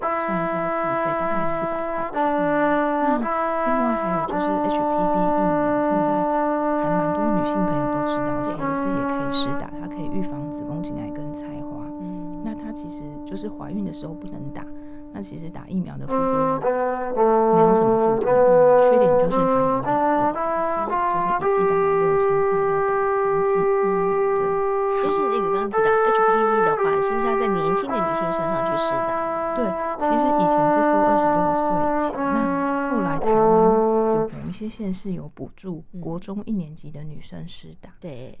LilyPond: \new Staff \with { instrumentName = "trombone" } { \time 4/4 \tempo 4 = 56 e'2 d'4 e'4 | d'1 | cis'4 d'2.~ | d'2. c'8 b8 |
a4 b4 c'8 d'8 e'8 f'8 | g'1 | a'4 g'4 e'2 | d'2 cis'4 a4 | }